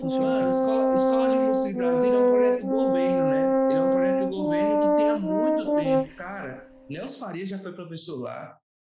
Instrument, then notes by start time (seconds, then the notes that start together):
horn
0.00 C4
1.73 B3
2.60 C4
4.36 D4
5.20 D#4
5.66 D4
5.83 C4